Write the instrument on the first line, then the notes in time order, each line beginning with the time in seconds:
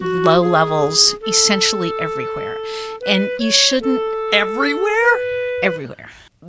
clarinet
0.00 F#4
0.39 G#4
1.20 A4
3.01 B4
3.39 C#5
3.80 A4
5.00 B4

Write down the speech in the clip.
low levels essentially everywhere. And you shouldn't. Everywhere? Everywhere.